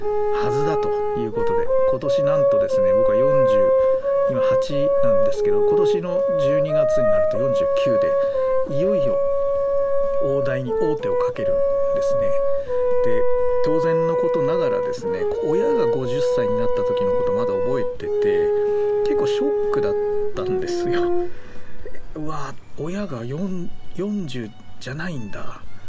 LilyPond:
\new Staff \with { instrumentName = "horn" } { \time 4/4 \tempo 4 = 90 gis'2 ais'8 c''8 cis''4 | c''2 cis''8 c''8 cis''4 | gis'4 cis''4 dis''4 cis''4~ | cis''8 c''8 cis''2. |
a'8 b'8 cis''2 b'4~ | b'2~ b'8 ais'16 gis'16 ais'4 | b'2. gis'4~ | gis'2~ gis'8 fis'8 f'4 | }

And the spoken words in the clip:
はずだということで今年なんとですね僕は40 今8なんですけど今年の12月になると49で いよいよ大台に王手をかけるんですね。で 当然のことながらですね親が50歳になった時のことまだ覚えてて 結構ショックだったんですよ。うわ親が40じゃないんだ。